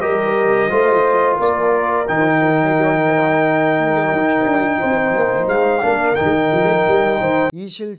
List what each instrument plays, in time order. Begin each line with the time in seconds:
0.00 tuba G3, trombone G4, horn A#4, trumpet D#5
0.69 tuba A3, trombone F4, horn C5
1.39 tuba A#3, horn A#4, trumpet D5
2.07 tuba D#3, trombone D#4, trumpet G5
4.12 tuba D#4
4.45 tuba D4
4.79 tuba C4, horn C5
5.15 tuba A#3
5.47 tuba G#3, trumpet F5
5.81 tuba A#3, trombone D4, horn A#4
6.15 tuba D#3, trombone D#4, trumpet G5
6.51 tuba F3
6.87 tuba G3
7.19 tuba D#3, horn C5